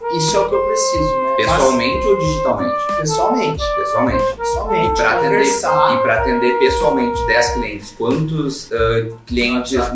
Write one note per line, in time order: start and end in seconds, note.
0.00 0.49 A#4
0.49 2.55 C5
2.56 3.05 D5
3.05 3.56 A4
3.58 4.09 D5
4.09 4.35 C5
4.37 4.62 A#4
4.64 5.11 A4
5.11 5.62 A#4
5.63 6.14 C5
6.16 7.70 A#4